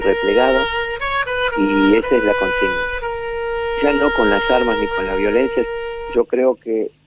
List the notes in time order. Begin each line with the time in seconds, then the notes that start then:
0.00 A#4
0.99 C#5
1.26 B4
1.51 A#4
2.02 B4
3.01 A#4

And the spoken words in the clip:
replegado. Y esa es la consigna. Ya no con las armas ni con la violencia, yo creo que